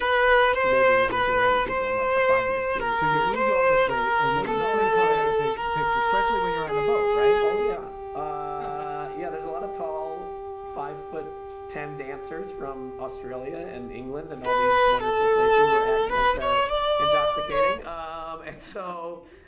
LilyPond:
\new Staff \with { instrumentName = "violin" } { \time 4/4 \tempo 4 = 108 b'4 c''4 b'4 c''4~ | c''4 ais'4 c''4 ais'4 | a'2 ais'2 | gis'2 g'2~ |
g'1~ | g'1~ | g'2 b'4 a'4~ | a'4 b'8 cis''8 d''4. cis''8 | }